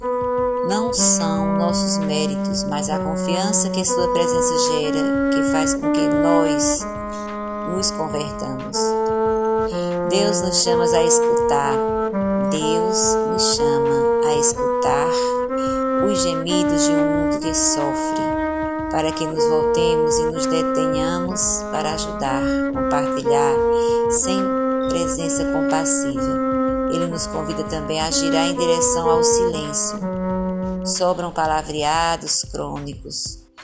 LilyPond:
\new Staff \with { instrumentName = "bassoon" } { \time 4/4 \tempo 4 = 62 b4 g2 fis4 | b4 cis'4 d'4 gis4~ | gis4 a4 f4 ais4 | a8 g8 a4 ais4 b4 |
c'4 d'4 dis'2 | ais4 c'4 gis4 cis'8 c'8 | ais4 c'4 cis'4 c'4 | gis4 cis'8 b8 ais8 gis8 fis4 | }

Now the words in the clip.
Não são nossos méritos, mas a confiança que Sua presença gera que faz com que nós nos convertamos. Deus nos chama a escutar, Deus nos chama a escutar os gemidos de um mundo que sofre, para que nos voltemos e nos detenhamos para ajudar, compartilhar, sem presença compassiva. Ele nos convida também a girar em direção ao silêncio. Sobram palavreados crônicos,